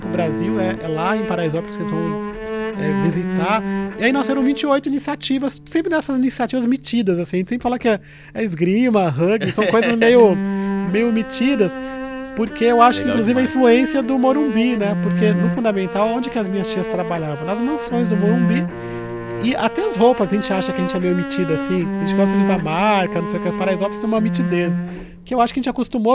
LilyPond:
\new Staff \with { instrumentName = "cello" } { \time 4/4 \tempo 4 = 77 a,4 a4 gis4 a8 g8 | fis8 g8 a4 d2~ | d1~ | d4 g4 c'2 |
d'4 dis'4 a4 f4 | ais4 a4 ais4 f4 | ais,4 ais4 c'4 cis'4 | g4 gis2 f4 | }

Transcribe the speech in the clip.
pro Brasil, é, é lá em Paraisópolis que eles vão é, visitar. E aí nasceram 28 iniciativas, sempre nessas iniciativas metidas, assim. A gente sempre fala que é, é esgrima, rugby, são coisas meio, meio metidas. Porque eu acho Legal que, inclusive, demais. a influência do Morumbi, né? Porque no fundamental, onde que as minhas tias trabalhavam? Nas mansões do Morumbi. E até as roupas a gente acha que a gente é meio metido assim. A gente gosta de usar marca, não sei o que. Paraisópolis tem uma mitidez. Que eu acho que a gente acostumou